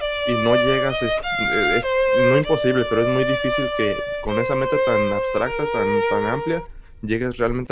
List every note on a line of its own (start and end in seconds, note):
0.00 0.89 D5
0.89 1.19 D#5
1.23 1.82 F5
1.82 2.43 C5
2.44 4.25 D5
4.28 5.44 C5
5.44 6.66 A#4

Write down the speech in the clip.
y no llegas, es, no imposible, pero es muy difícil que con esa meta tan abstracta, tan, tan amplia, llegues realmente